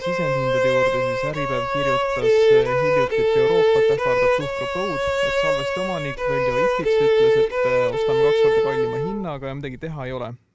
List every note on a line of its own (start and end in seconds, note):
0.00 1.32 C5
1.34 2.21 C#5
2.21 2.65 A4
2.65 3.09 B4
3.10 3.97 A4
3.97 4.40 B4
4.40 6.16 C#5
6.17 6.83 B4
6.83 7.50 A4
7.50 7.92 B4
7.92 9.24 A4